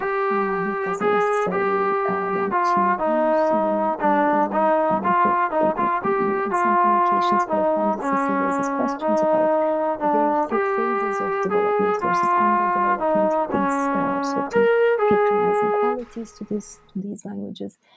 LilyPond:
\new Staff \with { instrumentName = "trombone" } { \time 4/4 \tempo 4 = 120 g'2 gis'4 g'4~ | g'4 f'4 dis'2 | d'4 dis'4 f'4 dis'8 f'8 | g'4 f'2 dis'4 |
cis'2 dis'2 | d'4 g'2 gis'4 | f'2 dis'4 cis'4~ | cis'4 ais'4 gis'2 | }